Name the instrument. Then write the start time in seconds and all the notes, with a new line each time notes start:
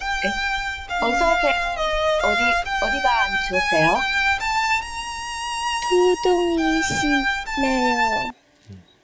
violin
0.00 G5
0.89 F5
1.76 D#5
2.20 F5
2.65 G5
3.53 G#5
3.95 G5
4.40 A5
4.81 A#5
6.57 G5
7.46 A5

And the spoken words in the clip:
어서 오세요. 어디 어디가 안 좋으세요? 두둥이 심해요.